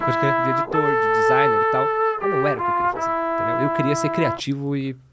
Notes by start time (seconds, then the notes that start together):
0.00 E4
0.73 A4
2.20 G4
2.57 F4
2.95 E4